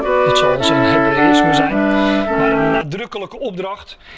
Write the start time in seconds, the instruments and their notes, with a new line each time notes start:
0.00 bassoon B3, clarinet F#4, oboe B4, flute D5
0.57 bassoon C#4, clarinet E4, oboe A4, flute E5
1.14 bassoon D4, clarinet D4, flute F#5
1.43 clarinet C#4
1.69 bassoon G3, clarinet D4, oboe B4, flute E5
2.26 bassoon A3, clarinet C#4, oboe A4
2.56 oboe G4